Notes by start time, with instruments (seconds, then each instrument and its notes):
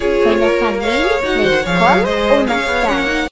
0.00 cello C#4, viola F4, violin G#4 C#5
0.23 cello C4
0.39 cello A#3, violin A#4
0.79 violin C#5 F5
0.86 viola A#4
1.02 viola G#4
1.22 cello D#4, viola F#4, violin F#5
1.43 cello D#3, violin C5
1.62 cello F3, viola G#4, violin C#5 F5
1.86 cello F#3
2.04 cello G#3, violin C5 D#5
2.46 cello C#4, violin C#5 F5
2.66 cello B3
2.88 cello A#3, viola C#4, violin F#5
3.06 viola D#4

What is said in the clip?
Foi na família, na escola ou na cidade?